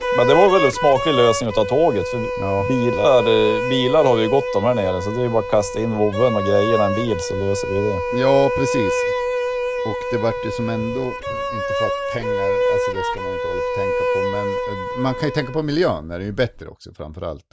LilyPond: \new Staff \with { instrumentName = "violin" } { \time 4/4 \tempo 4 = 123 b'4 cis''8 b'8 cis''4 b'4~ | b'1~ | b'1~ | b'8 cis''2 b'4.~ |
b'1~ | b'2. cis''4~ | cis''4 b'4. ais'8 b'4~ | b'1 | }